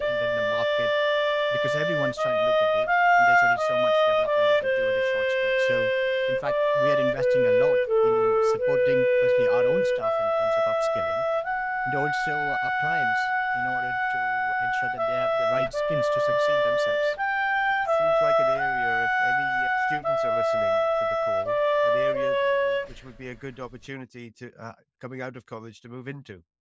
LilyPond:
\new Staff \with { instrumentName = "clarinet" } { \time 4/4 \tempo 4 = 84 d''2. dis''4 | f''4 dis''4 d''8 c''4.~ | c''4 d''4 b'4 a'4 | b'2 e''2 |
fis''1~ | fis''4 e''4 d''2 | g''4 e''4 fis''2 | e''2 d''4 cis''4 | }